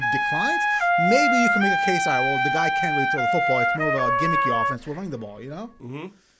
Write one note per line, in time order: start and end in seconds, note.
0.00 0.80 G#5
0.80 1.60 F5
1.60 3.17 G5
3.17 3.77 F5
3.79 3.98 D#5
3.98 4.78 C#5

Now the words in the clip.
declines, maybe you can make a case. All right, well the guy can't really throw the football. It's more of a gimmicky offense. We're running the ball, you know. Mm-hmm.